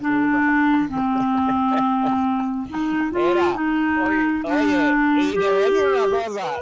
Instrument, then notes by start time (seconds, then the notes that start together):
clarinet
0.00 D4
0.88 C4
2.68 D#4
3.11 F4
3.54 D#4
4.45 D4
5.32 G4